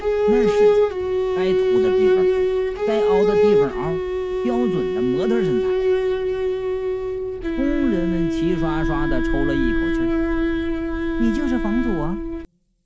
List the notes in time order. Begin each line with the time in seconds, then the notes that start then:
0.00 G#4
0.90 F#4
2.76 G#4
3.70 F#4
7.42 E4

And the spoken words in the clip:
那身材，该凸的地方凸，该凹的地方凹，标准的模特身材呀。工人们齐刷刷的抽了一口气儿。你就是房主啊？